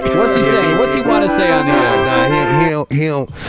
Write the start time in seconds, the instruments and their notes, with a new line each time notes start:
0.00 bassoon C4, clarinet G4, oboe C5, flute E5
1.03 bassoon D4, clarinet F4, flute F5
1.23 clarinet E4, oboe B4, flute G5
1.46 bassoon C4, oboe C5
1.66 bassoon D4, clarinet F4
1.85 bassoon E4, clarinet G4
2.09 bassoon C4, clarinet E4
2.27 clarinet F4, bassoon F4, flute A5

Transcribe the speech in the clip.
tight. What's he Yeah, saying? me- What's he me- want to say on the Nah, air? nah, he he don't, he don't.